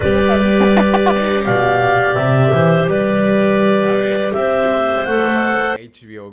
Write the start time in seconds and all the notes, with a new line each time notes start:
0.00 G3 G4 B4 D5
1.44 B2 D5 F5
2.14 C3 E5
2.53 E3 C5
2.87 G3 B4 D5
4.33 C4 C5 E5
5.04 A3 A4 F#5